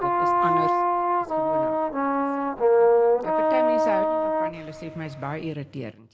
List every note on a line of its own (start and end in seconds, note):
0.00 1.28 F4
1.28 1.91 D#4
1.91 2.56 C#4
2.59 3.23 A#3
3.24 4.53 D#4